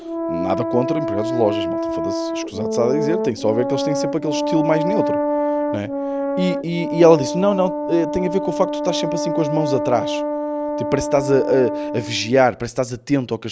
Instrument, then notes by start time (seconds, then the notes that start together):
horn
0.00 E4
2.50 A3
3.35 C#4
4.16 D4
5.81 C#4
6.66 D4